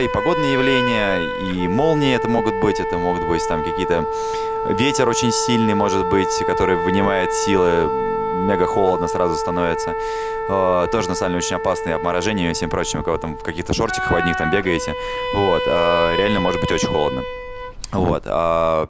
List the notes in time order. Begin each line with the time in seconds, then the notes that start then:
0.00 B4
1.56 A4
13.86 F#4
14.64 B4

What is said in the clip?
и погодные явления, и молнии это могут быть, это могут быть там какие-то... Ветер очень сильный может быть, который вынимает силы, мега холодно сразу становится. Э, тоже, на самом деле, очень опасный обморожение и всем прочим, когда там в каких-то шортиках в одних там бегаете. Вот, э, реально может быть очень холодно. Вот, а